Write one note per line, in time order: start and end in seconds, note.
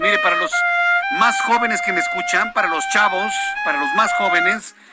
0.00 0.50 D#5
0.51 1.01 F5
1.01 1.51 G5
1.51 2.52 F5
2.55 3.55 G5
3.55 4.05 G#5
4.05 4.56 F5